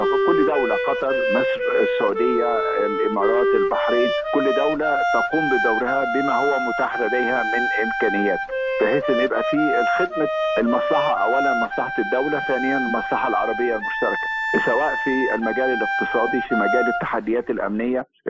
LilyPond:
\new Staff \with { instrumentName = "clarinet" } { \time 4/4 \tempo 4 = 113 g'4 b'4 c''4 b'4 | a'2 g'4 d''4 | dis''4 f''4 g''4 f''4~ | f''4 g''2. |
c''4 d''8 dis''8 f''4 dis''4 | d''4 f''4 g''2~ | g''2 a''2~ | a''4 g''2 f''4 | }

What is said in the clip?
كل دولة قطر مصر السعودية الإمارات البحرين كل دولة تقوم بدورها بما هو متاح لديها من إمكانيات. بحيث إن يبقى في الخدمة المصلحة اولا مصلحة الدولة ثانيا المصلحة العربية المشتركة سواء في المجال الاقتصادي في مجال التحديات الأمنية